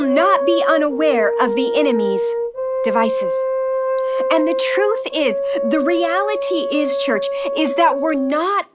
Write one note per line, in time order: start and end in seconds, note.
0.00 0.85 C#5
0.89 2.54 A#4
2.54 5.07 C5
5.09 8.47 C#5